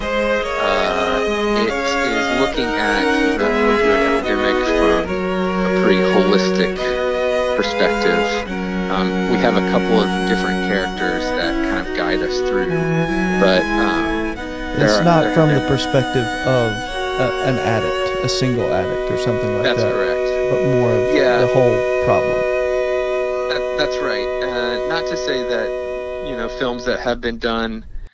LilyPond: <<
  \new Staff \with { instrumentName = "violin" } { \time 4/4 \tempo 4 = 71 dis''2 f''4 fis''4 | e''4 dis''4 cis''2 | dis''4 f''4 fis''2~ | fis''2. gis''4~ |
gis''4 fis''2.~ | fis''2 dis''2~ | dis''1~ | dis''1 | }
  \new Staff \with { instrumentName = "violin" } { \time 4/4 c''8 cis''8 dis''4 cis''8 dis''8 ais'4 | gis'4 fis'8 gis'8 ais'2 | b'2 ais'2~ | ais'4 b'2.~ |
b'1 | cis''2 b'2~ | b'1~ | b'1 | }
  \new Staff \with { instrumentName = "viola" } { \time 4/4 gis'2. dis'8 cis'8 | b8 cis'8 dis'8 e'8 fis'2~ | fis'4 gis'4 cis'2~ | cis'4 dis'8 e'8 fis'4. e'16 dis'16 |
e'4 dis'2. | fis'1~ | fis'1~ | fis'1 | }
  \new Staff \with { instrumentName = "cello" } { \time 4/4 gis8 ais8 c'8 gis8 cis'4 dis'4 | gis8 ais8 b4 fis2 | b4 gis4 fis2~ | fis4 b8 cis'8 dis'8 b8 e8 fis8 |
gis8 a8 b2. | ais2 b2~ | b1~ | b1 | }
>>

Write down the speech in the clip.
uh, it is looking at the opioid epidemic from a pretty holistic perspective. Um, we have a couple of different characters that kind of guide us through, but um, But it's are- not from the perspective of a, an addict, a single addict, or something like that's that, That's correct. but more of Yeah. the whole problem. That that's right. Uh, not to say that you know films that have been done